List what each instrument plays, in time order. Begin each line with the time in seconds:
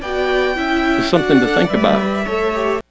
0.00 cello B3, viola F#4, violin D5 G5
0.55 cello C#4, viola E4, violin E5
1.12 cello D4, viola F#4, violin D5 F#5
1.42 viola A4
1.66 cello G3, viola B4, violin E5
2.25 cello A3, viola A4, violin C#5
2.54 viola G4